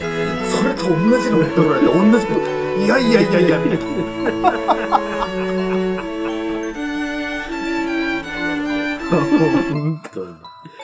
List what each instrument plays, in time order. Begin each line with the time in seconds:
0.00 cello E3, viola B3, violin G#4 E5
0.38 cello F#3, violin A4
0.74 cello G#3, viola E4, violin B4
1.48 cello A3, violin A4 C#5
2.23 cello D3, viola F#4, violin B4
3.02 cello E3, viola E4, violin G#4
3.73 cello A2, violin A4 C#5
4.50 cello A3
4.87 cello G#3
5.23 cello F#3, viola F#4
6.00 cello A3, viola E4
6.74 cello D4, viola D4, violin F#5
7.48 cello C#4, viola E4, violin A5
7.86 violin G5
8.22 viola D4, cello D4, violin F#5
8.64 violin G5
8.99 cello C#4, viola E4, violin A5